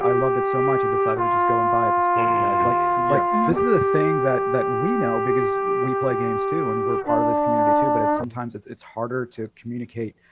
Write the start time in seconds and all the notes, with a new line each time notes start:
0.00 G4
1.17 F4
3.55 G4
7.05 D4